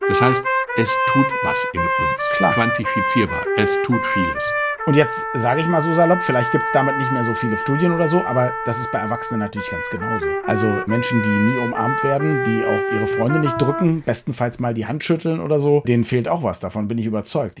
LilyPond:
\new Staff \with { instrumentName = "trumpet" } { \time 4/4 \tempo 4 = 138 g'4 c''8 b'8 c''4 b'4 | c''4 d''4. c''4 b'8 | g'4 c''4 d''4 a'4~ | a'1~ |
a'1~ | a'2 b'4 a'8 g'8 | fis'4 b'2 a'4 | g'2~ g'8 f'8 e'4 | }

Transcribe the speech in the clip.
Das heißt, es tut was in uns. Klar. Quantifizierbar. Es tut vieles. Und jetzt sage ich mal so salopp, vielleicht gibt es damit nicht mehr so viele Studien oder so, aber das ist bei Erwachsenen natürlich ganz genauso. Also Menschen, die nie umarmt werden, die auch ihre Freunde nicht drücken, bestenfalls mal die Hand schütteln oder so, denen fehlt auch was, davon bin ich überzeugt.